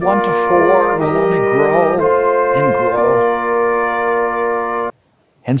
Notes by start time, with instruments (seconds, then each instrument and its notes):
0.00 tuba A#3, trombone F4, horn A#4, trumpet D5
0.53 tuba G#3
0.99 tuba G3, trombone G4, trumpet D#5
1.95 tuba A3, trombone F4, trumpet C5, horn C5
2.94 tuba A#3, horn A#4, trumpet D5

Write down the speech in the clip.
1 to 4 will only grow and grow. And